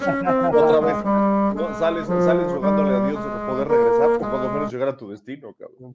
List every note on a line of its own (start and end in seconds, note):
0.00 0.24 C#4
0.25 0.51 C4
0.51 0.77 A#3
0.80 1.03 G#3
1.03 1.55 G3
1.55 2.07 G#3
2.07 2.59 F3
2.61 3.13 G3
3.13 3.65 G#3
3.68 4.20 A#3
4.20 4.70 G#3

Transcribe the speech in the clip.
Otra vez, sales, sales rogándole a Dios poder regresar, o cuando menos llegar a tu destino, cabrón.